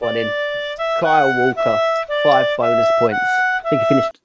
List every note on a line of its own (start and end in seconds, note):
0.01 0.78 D5
0.78 1.03 E5
1.03 1.55 F#5
1.55 2.07 E5
2.08 2.60 D5
2.60 3.10 E5
3.10 3.62 F#5
3.63 4.11 E5